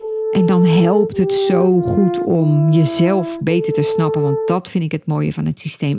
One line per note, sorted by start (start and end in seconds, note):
0.00 1.12 A4
1.12 1.70 G4
1.70 2.28 F4
2.28 3.43 E4
3.46 4.60 A4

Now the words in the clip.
En dan helpt het zo goed om jezelf beter te snappen. Want dat vind ik het mooie van het systeem.